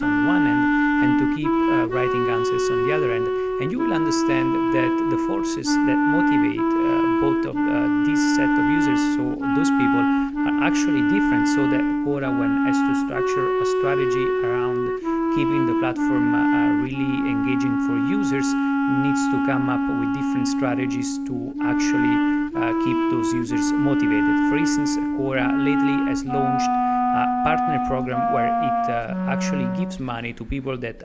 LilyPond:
\new Staff \with { instrumentName = "clarinet" } { \time 4/4 \tempo 4 = 64 d'4. e'8 fis'2 | e'2 d'4 e'4 | d'2 cis'4 d'4~ | d'4 cis'4 fis'2 |
e'4 d'4 cis'2~ | cis'2. d'4 | e'4 d'2 cis'4 | b2 ais4 fis4 | }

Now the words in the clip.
on one end and to keep uh, writing answers on the other end. And you will understand that the forces that motivate uh, both of uh, this set of users, so those people, are actually different. So that Quora, when has to structure a strategy around keeping the platform uh, really engaging for users, needs to come up with different strategies to actually uh, keep those users motivated. For instance, Quora lately has launched a partner program where it uh, actually gives money to people that